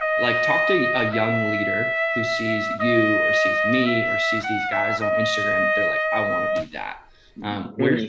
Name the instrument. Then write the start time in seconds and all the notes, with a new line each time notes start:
trumpet
0.00 D#5
1.12 E5
2.79 D#5
3.85 E5
4.43 F#5
4.71 E5
5.00 D#5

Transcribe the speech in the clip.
like talk to a young leader who sees you or sees me or sees these guys on Instagram. They're like, I want to be that. Um, where mm-hmm.